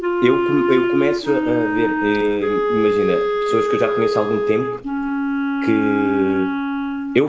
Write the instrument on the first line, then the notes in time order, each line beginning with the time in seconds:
clarinet
0.00 F4
1.23 D#4
2.39 G#4
4.84 C#4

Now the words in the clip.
eu, eu começo a ver, eh, imagina, pessoas que eu já conheço há algum tempo que eu